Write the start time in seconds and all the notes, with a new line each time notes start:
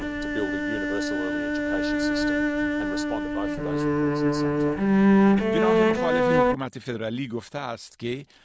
0.00 D4
3.57 D3
4.78 G3
5.39 A3
5.95 B3